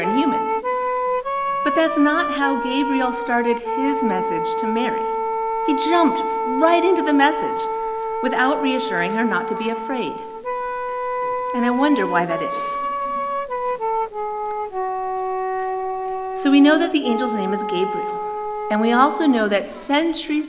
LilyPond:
\new Staff \with { instrumentName = "saxophone" } { \time 4/4 \tempo 4 = 99 a'4 b'4 cis''4 d''4 | ais'2 a'2~ | a'1~ | a'1~ |
a'4~ a'16 b'2~ b'8.~ | b'16 cis''2 b'8 a'8 gis'8.~ | gis'16 fis'2.~ fis'8. | gis'1 | }